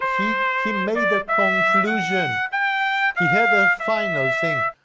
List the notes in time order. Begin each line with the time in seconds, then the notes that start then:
0.00 C5
0.94 D5
1.28 E5
1.86 F#5
2.51 G5
3.16 F5
3.79 E5